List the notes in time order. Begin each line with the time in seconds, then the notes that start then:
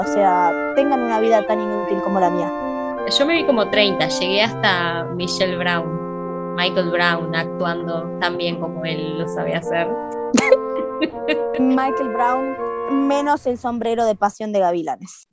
0.00 D4 A4 D5 F5
0.74 E4 G4 G5
1.12 C5
1.46 F4 A5
1.83 E4
2.20 D4 D5
2.59 C4
2.96 A#3 G5
3.35 G3 A#4
3.69 C4 C5
4.07 D4
4.44 C3 E4 A#4
4.81 F5
5.16 F3 C4 G#4
8.86 A4
9.62 A#3 D4 A#4
10.34 A3 C4 C5
11.10 A#3 C#5
11.83 A3 F4 C5
12.56 A#3 A#4 C#5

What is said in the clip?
O sea, tengan una vida tan inútil como la mía. Yo me vi como 30, llegué hasta Michelle Brown. Michael Brown actuando tan bien como él lo sabe hacer. Michael Brown menos el sombrero de pasión de gavilanes.